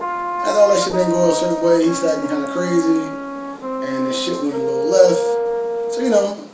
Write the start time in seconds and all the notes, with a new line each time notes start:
0.00 F4
0.91 D#4
1.81 C#4
3.59 C4
4.48 A#3